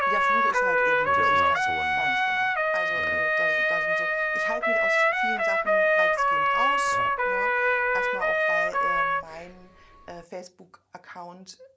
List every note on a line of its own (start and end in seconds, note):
0.00 0.51 C#5
0.53 1.05 B4
1.05 1.55 C#5
1.55 2.56 F#5
2.56 4.61 D#5
4.62 5.12 E5
5.12 5.38 F#5
5.38 5.64 E5
5.65 6.16 D#5
6.16 7.17 C#5
7.17 8.20 B4
8.20 8.71 D#5
8.73 9.24 C#5